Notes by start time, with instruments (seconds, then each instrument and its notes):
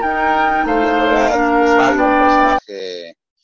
0.00 bassoon D#4, clarinet D#4, oboe A#4, flute G5
0.65 bassoon A3, oboe C5, flute F5
1.29 bassoon A#3, clarinet D4, oboe A#4
1.95 bassoon B3, oboe D5, flute G5